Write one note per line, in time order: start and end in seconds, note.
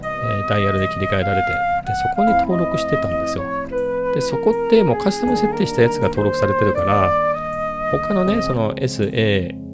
0.02 1.21 D#5
1.21 1.82 F5
1.84 2.14 F#5
2.15 2.45 F5
2.48 3.36 D#5
3.36 3.67 C#5
3.70 4.31 B4
4.31 4.91 A#4
4.91 5.52 G#4
5.52 6.13 A#4
6.16 6.74 C5
6.74 7.33 D5
7.33 8.55 D#5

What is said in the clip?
えー、ダイヤルで切り替えられて、で、そこに登録してたんですよ。で、そこってもうカスタム設定したやつが登録されてるから、他のね、その SA、